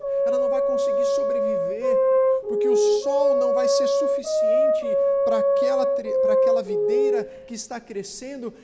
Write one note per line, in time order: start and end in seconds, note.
0.00 1.80 C#5
1.80 2.41 C5
2.42 3.01 G#4
3.01 4.22 C#5
4.24 4.82 D#5
4.82 6.03 C#5
6.04 6.64 C5
6.65 7.26 G#4